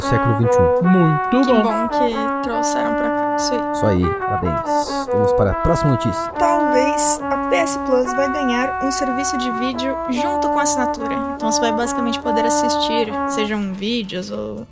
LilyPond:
\new Staff \with { instrumentName = "trombone" } { \time 4/4 \tempo 4 = 142 cis'4 b4 fis'2 | e'8 d'8 cis'4 d'2~ | d'4. g'8 fis'8 e'8 d'8 cis'8 | b4 e'2 d'4~ |
d'4 cis'2 fis'4~ | fis'2. e'4 | d'2 cis'4 d'4 | cis'4 d'2 cis'4 | }